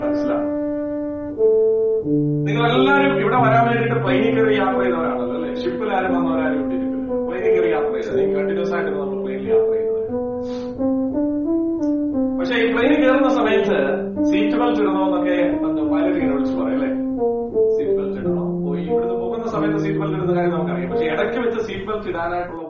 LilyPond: \new Staff \with { instrumentName = "tuba" } { \time 4/4 \tempo 4 = 89 d'2 a4 d4 | g4 c4 c'4 b4~ | b4 c'4. b8 a4 | g2 a4 b4 |
c'8 d'8 e'8 d'8 c'4 d'4 | g4 d'2 dis'8 d'8 | c'4. ais8 a8 g8 f4 | ais4 dis4 f4 ais4 | }